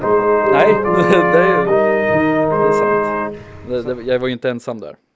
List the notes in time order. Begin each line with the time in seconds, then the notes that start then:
0.00 G#3 D#4 G#4 C5
0.43 G3
0.83 F3 F4 D5
1.64 G3 D#4 A#4 D#5
2.10 D#3
2.50 G#3 C5
2.88 G#4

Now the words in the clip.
i alla fall. Nej, det är ju det är sant. Det, jag var ju inte ensam där.